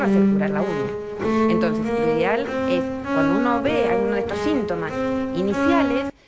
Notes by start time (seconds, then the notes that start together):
0.00 G3
0.60 G#3
1.22 A3
1.84 A#3
2.47 C4
3.04 C#4
3.67 A#3
4.29 G#3
4.89 C4
5.50 C#4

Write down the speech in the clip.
va a ser curar la uña. Entonces, lo ideal es cuando uno ve alguno de estos síntomas iniciales,